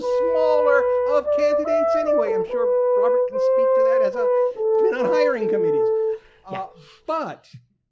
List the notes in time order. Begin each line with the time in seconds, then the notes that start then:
0.00 B4
1.24 D5
1.65 E5
2.06 D5
2.26 A4
2.49 B4
3.31 C5
4.12 B4
4.55 A4
4.96 B4
5.38 A4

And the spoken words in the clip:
smaller of candidates anyway. I'm sure Robert can speak to that as a been on hiring committees. Uh, but